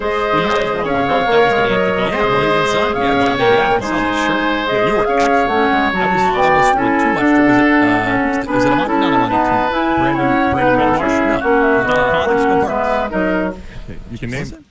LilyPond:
<<
  \new Staff \with { instrumentName = "flute" } { \time 4/4 \tempo 4 = 142 dis''2 f''2 | dis''2. f''4 | g''4 gis''2 dis''4 | f''4 fis''4 a''4 g''4 |
gis''4 fis''2. | gis''4 a''2 gis''4 | fis''2 e''4 fis''8 e''8 | dis''8 e''8 fis''4 e''4 dis''4 | }
  \new Staff \with { instrumentName = "oboe" } { \time 4/4 c''2 cis''2~ | cis''4 c''2 cis''4~ | cis''4 c''2. | cis''2. d''4 |
a'1 | b'4 a'4 b'2 | cis''4 b'8 a'8 gis'4 fis'4~ | fis'2 b'4 ais'4 | }
  \new Staff \with { instrumentName = "clarinet" } { \time 4/4 gis'2. ais'4~ | ais'4 gis'2. | ais'4 dis'2 gis'4~ | gis'4 cis'4 fis'2 |
e'4 d'2 cis'4 | d'4 e'4 b4 e'4~ | e'4 dis'4 e'4 cis'4 | b4 cis'4 b4 dis'4 | }
  \new Staff \with { instrumentName = "bassoon" } { \time 4/4 gis2 cis'8 c'8 ais8 gis8 | fis4 gis2 cis'4 | ais4 gis2. | cis'4 a8 gis8 fis4 b4 |
cis'4 d'2 cis'4 | b4 cis'4 dis'4 e'4 | cis'4 b4 cis'4 ais4 | b4 ais4 gis4 fis4 | }
>>